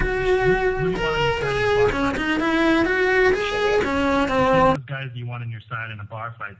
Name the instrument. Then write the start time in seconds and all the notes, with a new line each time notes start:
cello
0.00 F#4
0.95 A#4
1.42 G#4
1.92 C#4
2.16 D#4
2.39 E4
2.85 F#4
3.33 G#4
3.84 C#4
4.28 C4